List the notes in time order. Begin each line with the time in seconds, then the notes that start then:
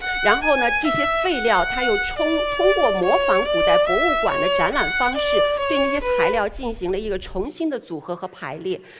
0.00 F#5
0.41 G#5
0.84 E5
1.30 F#5
2.16 D5
3.02 C#5
3.45 D5
3.86 E5
4.28 C#5
4.72 F#5
5.14 D5
5.57 C#5
6.01 B4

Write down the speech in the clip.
然后呢，这些废料他又冲通过模仿古代博物馆的展览方式，对那些材料进行了一个重新的组合和排列。